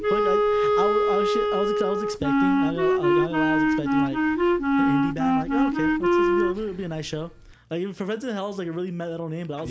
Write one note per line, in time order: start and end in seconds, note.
0.00 2.16 G#4
2.20 2.74 C#4
2.74 2.99 F#4
2.99 3.26 F4
3.29 3.81 D#4
3.81 4.08 C#4
4.11 4.36 D#4
4.36 4.58 F4
4.58 5.13 C#4
5.16 5.43 C4
5.46 5.71 C#4
5.71 5.98 D#4
5.99 6.53 F4